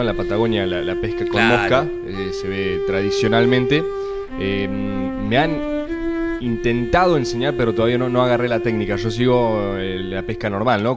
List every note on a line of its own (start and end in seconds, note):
0.00 2.13 F4
2.13 4.28 G4
4.28 5.34 C4
5.34 5.87 D4
5.87 6.41 E4
6.45 10.70 F4